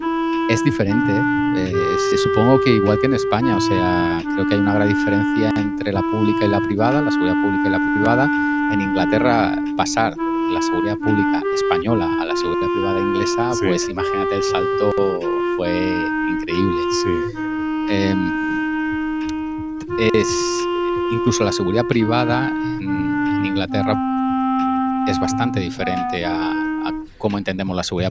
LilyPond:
\new Staff \with { instrumentName = "clarinet" } { \time 4/4 \tempo 4 = 71 e'4 d'4 g'2 | e'4 d'2 e'4 | d'1 | e'4 d'8 g'8 e'8 f'4.~ |
f'8 g'4. f'8 dis'4 f'8~ | f'8 dis'2. f'8~ | f'2 dis'4 d'4 | c'2~ c'8 b8 dis'4 | }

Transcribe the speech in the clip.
es diferente. Eh, supongo que igual que en España, o sea, creo que hay una gran diferencia entre la pública y la privada, la seguridad pública y la privada. En Inglaterra, pasar de la seguridad pública española a la seguridad privada inglesa, pues imagínate el salto fue increíble. Sí. Em, es, incluso la seguridad privada en, Inglaterra es bastante diferente a, a cómo entendemos la seguridad